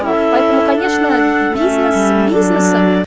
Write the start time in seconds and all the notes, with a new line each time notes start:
0.00 C#4 E4 A4 E5
0.75 D4 F#5
1.54 A3 C#4 E5
1.94 G3
2.31 F#3 D4 D5